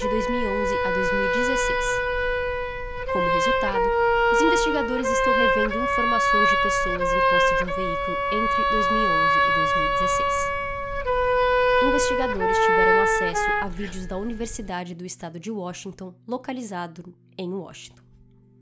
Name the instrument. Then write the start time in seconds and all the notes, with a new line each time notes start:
oboe
0.00 B4
3.07 C5
3.73 A#4
5.03 C5
5.69 C#5
6.99 C5
7.66 C#5
11.05 B4
12.39 A4
13.33 G#4